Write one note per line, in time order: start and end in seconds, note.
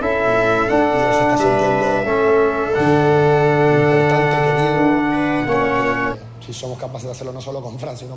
0.00 0.68 C#4
0.00 0.69 E4
0.00 1.37 A4
0.00 0.68 E5
0.68 2.04 D4
0.68 1.38 D4
0.68 1.37 F#5
1.38 2.04 G3
1.38 2.06 B4
1.38 2.74 E5
2.04 2.73 A3
2.04 2.73 C#4
2.04 5.11 A4
2.74 4.76 D3
2.74 5.47 D4
2.74 6.14 F#5
4.76 5.44 D4
5.11 5.45 B4
5.45 6.13 A#3
5.45 6.15 C#4
5.45 6.15 C#5